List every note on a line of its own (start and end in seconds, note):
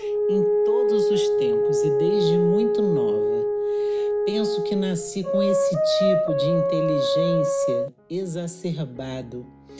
0.00 5.18 G#4
5.22 5.73 C#5
5.73 6.27 D#5
6.27 7.88 C#5